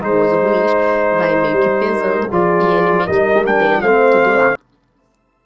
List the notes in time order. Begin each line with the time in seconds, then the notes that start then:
0.00 G#3 D#4 C5
1.51 G3
1.92 A#4
2.28 F3 F4 G#4 D5
3.05 G3 D#4 A#4 D#5
3.45 D4 G5
3.81 A3 C4 C5 F5